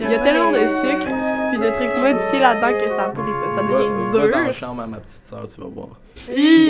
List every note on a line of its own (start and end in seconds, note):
0.00 0.52 C#4
0.00 0.52 E4
0.00 1.04 C#5
0.00 0.53 G#5
0.52 1.04 D#4
0.52 1.08 F#4
0.52 1.04 F#5
1.04 1.57 C4
1.04 1.54 D#4
1.04 1.57 D#5
1.04 1.57 G#5
1.54 2.11 C#4
1.54 2.06 G#4
1.54 2.61 C#5
1.54 2.08 E5
2.08 2.60 F#3
2.08 2.63 A4
2.08 3.12 D#5
2.60 3.12 G#3
2.60 2.89 G#4
2.60 3.14 C5
2.89 3.15 F#4
3.12 4.17 C#3
3.12 4.20 F4
3.12 4.18 G#4
3.12 4.20 C#5